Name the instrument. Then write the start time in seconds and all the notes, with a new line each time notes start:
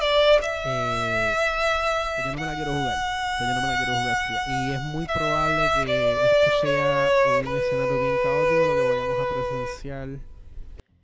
violin
0.00 D5
0.41 E5
2.37 F#5
5.07 E5
5.87 D5
6.64 C#5
7.45 B4